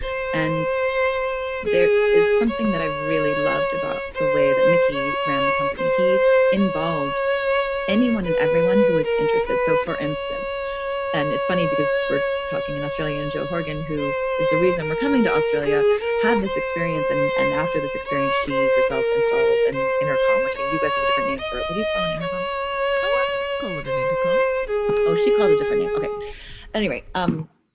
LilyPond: \new Staff \with { instrumentName = "violin" } { \time 4/4 \tempo 4 = 73 c''2 gis'4 cis''4~ | cis''4 c''4 cis''4 c''4 | cis''2 b'4 ais'8 b'8 | cis''1~ |
cis''4 c''4 ais'4 gis'8 ais'8 | c''2 cis''8 c''8 ais'4 | c''4 cis''4 dis''4 cis''4~ | cis''4 c''4 gis'2 | }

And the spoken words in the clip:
And there is something that I really loved about the way that Mickey ran the company. He involved anyone and everyone who was interested. So, for instance, and it's funny because we're talking in Australia, and Jo Horgan, who is the reason we're coming to Australia, had this experience, and and after this experience, she herself installed an intercom, which I, you guys have a different name for it. What do you call an intercom? Oh, I could call it an intercom. Oh, she called a different name. Okay. Anyway, um,